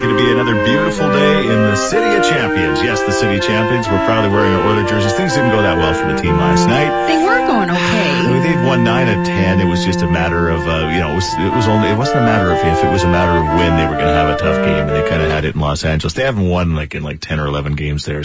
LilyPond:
<<
  \new Staff \with { instrumentName = "flute" } { \time 4/4 \tempo 4 = 125 c''2 d''4 dis''4 | f''4 g''2 a''4~ | a''2~ a''8 g''4.~ | g''4 a''4 g''2 |
a''1~ | a''2~ a''8 g''8 a''4~ | a''4 f''4 g''4 a''4~ | a''8 g''8 f''4 e''2 | }
  \new Staff \with { instrumentName = "clarinet" } { \time 4/4 g'4 c''4 b'4 c''4 | ais'2 c''2 | e''4 a'4 d''4 c''4 | ais'4 a'4 d''4 c''4~ |
c''1~ | c''1 | e''4 d''4. c''4 d''8 | e''4 d''2 cis''4 | }
  \new Staff \with { instrumentName = "clarinet" } { \time 4/4 dis'2 g'2 | f'4 dis'8 f'8 g'4 f'4 | e'4 f'2 e'4~ | e'4 f'2 e'4 |
f'1~ | f'1 | e'4 a'4 g'4 f'4 | e'4 a'4 ais'4 a'8 g'8 | }
  \new Staff \with { instrumentName = "cello" } { \time 4/4 c'4 gis4 g4 c'4 | d'4 dis'4 e'4 f'4 | cis'4 d'8 c'8 ais4 c'8 ais8 | a8 g8 f4 ais4 c'4 |
f1~ | f2 f'4. e'8 | d'8 cis'8 d'4 e'4 f'4 | cis'4 d'4 g4 a4 | }
>>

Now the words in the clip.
Going to be another beautiful day in the City of Champions. Yes, the City of Champions. We're proudly wearing our Oiler jerseys. Things didn't go that well for the team last night. They were going okay. They'd won nine of ten. It was just a matter of, uh, you know, it was, it was only, it wasn't a matter of if, it was a matter of when they were going to have a tough game, and they kind of had it in Los Angeles. They haven't won like in like ten or eleven games there.